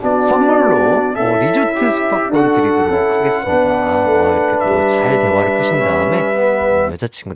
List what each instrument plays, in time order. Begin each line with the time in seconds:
0.00 tuba B3, trombone D4, horn F#4, trumpet D5
1.14 tuba C#4, horn E4, trombone A4, trumpet E5
1.75 trombone G4
2.28 tuba D4, trombone F#4, horn A4
2.34 trumpet F#5
2.89 tuba C#4, trombone E4
3.43 trombone D4, horn B4
3.50 tuba B3
4.05 tuba A3
4.59 tuba G3, trumpet E5
5.77 trombone C#4
6.34 trombone B3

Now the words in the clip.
선물로 어, 리조트 숙박권 드리도록 하겠습니다. 어, 이렇게 또잘 대화를 푸신 다음에 어, 여자친구,